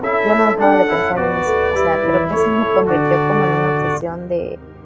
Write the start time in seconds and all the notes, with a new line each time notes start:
0.00 C#4 E4 A4 E5
0.57 D4 F#5
0.89 C#4 E4
1.15 B3 F#4 B4 D5
1.45 A3
1.73 G3 E4
2.03 E3
2.30 A3 A4 C#5
2.86 D3 F#4 D5